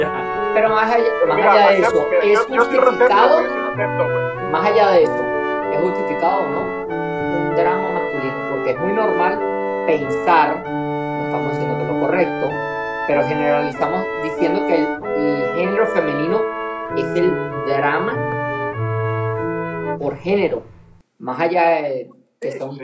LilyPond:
<<
  \new Staff \with { instrumentName = "trumpet" } { \time 4/4 \tempo 4 = 96 cis''4. d''8 e''4 cis''4 | fis''4 d''4 b'4 cis''4 | d''4 e''2 fis''4 | e''2 d''4 e''4~ |
e''4 fis''2~ fis''8 g''8 | a''4 g''4 e''4 fis''4 | e''4 d''4 cis''4 b'4 | cis''4 d''4 cis''4 b'4 | }
  \new Staff \with { instrumentName = "horn" } { \time 4/4 a'2 b'4 a'4 | fis'2 b'4 ais'4 | fis'4 b'4 a'2~ | a'8 b'8 a'8 g'8 fis'4 b'4 |
a'1~ | a'4 b'4 a'2 | b'2 a'4 gis'4 | a'4. gis'8 a'4. gis'8 | }
  \new Staff \with { instrumentName = "trombone" } { \time 4/4 fis'4 e'2. | cis'4 b8 cis'8 d'8 e'8 fis'4 | d'2 cis'4 d'4~ | d'4 cis'4 d'2 |
cis'4 d'2. | e'4 d'4 e'4 d'4 | b4 e'2.~ | e'4 d'4 e'4.~ e'16 d'16 | }
  \new Staff \with { instrumentName = "tuba" } { \time 4/4 fis8 gis8 a4 gis4 a4 | ais4 b4 b,4 fis4 | b8 a8 g4. fis8 e8 d8 | a2 b8 a8 g4 |
a4 d2 d'4 | cis'4 b4 cis'4 d'4 | gis2 a4 e8 d8 | cis4 b,4 a,4 e4 | }
>>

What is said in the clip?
Ya. Pero más allá, Pero más mira, allá de acepto, eso, mira, ¿es yo, justificado? güey, yo sí lo acepto, güey. Más allá de eso, ¿es justificado o no un drama masculino? Porque es muy normal pensar, no estamos diciendo que es lo correcto, pero generalizamos diciendo que el, el género femenino es el drama por género, más allá de que sea un Sí.